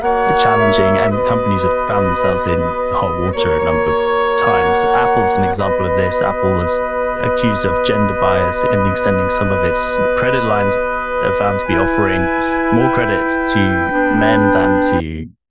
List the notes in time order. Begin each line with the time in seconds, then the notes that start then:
0.00 A#3 F#4 C#5 F#5
0.58 E5
1.09 B3 B4 D#5
3.31 A#3 C#5
4.44 F#5
5.57 B3 B4 D#5
11.65 E4 G#5
12.80 G5
13.90 B3 D4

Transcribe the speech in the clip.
challenging and companies have found themselves in hot water a number of times. Apple's an example of this. Apple was accused of gender bias in extending some of its credit lines. They're found to be offering more credit to men than to